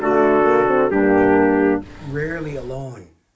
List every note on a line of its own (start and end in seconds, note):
0.00 0.90 D3
0.00 0.42 A3
0.00 0.91 F#4
0.00 0.90 A4
0.42 0.65 A#3
0.67 0.90 C4
0.90 1.81 G2
0.90 1.82 A#3
0.90 1.82 D4
0.90 1.81 G4